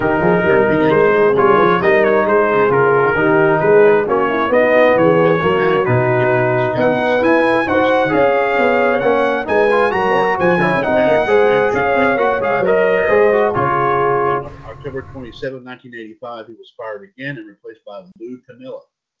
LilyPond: <<
  \new Staff \with { instrumentName = "trumpet" } { \time 4/4 \tempo 4 = 133 ais'2 c''4 cis''4 | dis''8 cis''8 c''4 ais'2 | b'4 cis''4 dis''4 cis''4~ | cis''4 b'2 fis''4 |
gis''4 fis''4 f''2 | fis''4 gis''4 ais''4 gis''4 | fis''2 f''4 fis''8 f''8 | dis''2 cis''2 | }
  \new Staff \with { instrumentName = "horn" } { \time 4/4 g'8 gis'8 ais'4. gis'4. | ais'4 gis'2 g'4 | gis'4 fis'8 e'8 dis'4 gis'4 | fis'2. b'4~ |
b'4 c''4 cis''2~ | cis''4 b'4 ais'4 c''8 cis''8 | dis''4 c''4 cis''2~ | cis''4 c''4 gis'2 | }
  \new Staff \with { instrumentName = "trombone" } { \time 4/4 dis'2. f'4 | dis'2 f'4 dis'4~ | dis'4 cis'4 b2 | ais4 dis'2. |
e'4 fis'4 gis'2 | cis'4 dis'8 f'8 fis'4. e'8 | dis'4 gis'2 fis'8 gis'8 | ais'4 gis'8 fis'8 f'2 | }
  \new Staff \with { instrumentName = "tuba" } { \time 4/4 dis8 f8 g8 dis8 gis4 g8 f8 | g4 gis4 cis4 dis4 | gis4 ais4 b4 e4 | fis4 b,2 b4 |
e'4 dis'4 cis'4 b4 | ais4 gis4 fis4 f8. cis'16 | c'8 ais8 gis4 cis'8 c'8 ais8 gis8 | fis4 gis4 cis2 | }
>>